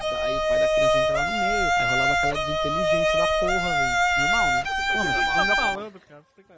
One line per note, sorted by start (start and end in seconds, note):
0.00 1.15 D#5
1.16 2.31 F5
2.34 3.48 D#5
3.48 4.63 F5
4.65 5.75 G5